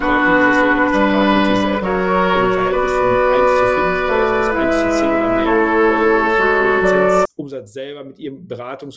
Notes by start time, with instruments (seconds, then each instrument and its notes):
0.00 bassoon B3, clarinet D4, oboe F#4, flute B4
0.91 bassoon G3, oboe B4
1.80 bassoon F#3, clarinet F#4, oboe A#4, flute C#5
2.71 bassoon B3, oboe B4, flute D5
4.08 bassoon A3
4.51 bassoon G#3, clarinet E4, flute E5
5.44 bassoon A3, oboe A4, flute C#5
6.37 bassoon G#3, clarinet F#4
6.80 bassoon F#3, flute D5